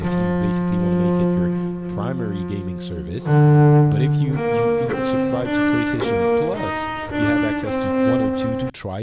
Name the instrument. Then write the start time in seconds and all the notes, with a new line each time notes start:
double bass
0.00 F3
3.26 D3
4.36 A#3
4.92 C4
5.45 D4
6.02 A#3
6.55 D#4
7.10 D4
7.65 C4